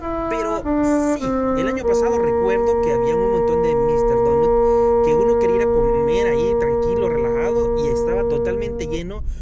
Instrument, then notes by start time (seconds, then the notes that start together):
bassoon
0.00 E4
0.63 D4
1.19 C4
1.82 A#3